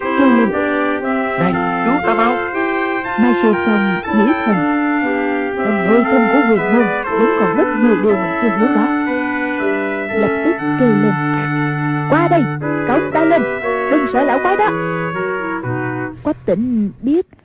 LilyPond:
<<
  \new Staff \with { instrumentName = "trumpet" } { \time 4/4 \tempo 4 = 119 c''4 d''4 e''4 f''4~ | f''4 g''4 a''4 g''4 | a''8 g''8 f''2 e''4 | f''4 e''8 d''8 c''4 b'4 |
e''4 fis''2 e''4~ | e''4 fis''2.~ | fis''4 b'4 e''2 | dis''4 cis''2 b'4 | }
  \new Staff \with { instrumentName = "trumpet" } { \time 4/4 g'2. a'4 | c''2. ais'4 | a'2 g'2 | a'4 b'4 a'4. gis'8 |
a'2 b'2 | a'1~ | a'4 gis'4 ais'8 b'8 cis''4 | b'2 ais'4 fis'4 | }
  \new Staff \with { instrumentName = "clarinet" } { \time 4/4 e'4 d'4 c'2 | a'4 g'4 f'2 | e'4 d'2 c'4~ | c'4 b4 e'4 d'4 |
e'4 d'2. | cis'4 d'2.~ | d'4 e'8 fis'8 g'4 fis'4~ | fis'4 gis'4 fis'8 e'8 dis'4 | }
  \new Staff \with { instrumentName = "tuba" } { \time 4/4 c'4 b4 c'4 f4 | f'4 e'4 f'2 | cis'4 d'4 b4 c'4 | a4 gis4 a4 b4 |
cis'4 d'4 b4 g4 | a4 d2.~ | d4 d'4 cis'8 b8 ais4 | b4 e4 fis4 b,4 | }
>>